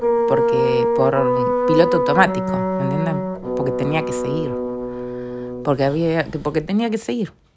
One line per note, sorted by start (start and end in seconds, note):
0.00 1.12 A#3
1.12 2.24 B3
2.24 3.37 F#3
3.42 5.68 B2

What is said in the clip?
porque por piloto automático, ¿me entienden? Porque tenía que seguir. Porque había porque tenía que seguir,